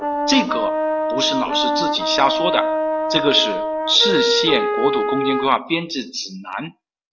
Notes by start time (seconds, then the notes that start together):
0.00 D4
0.47 D#4
1.48 D4
1.98 D#4
3.98 A#4
4.46 G#4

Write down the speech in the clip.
这个不是老师自己瞎说的，这个是市县国土空间规划编制指南。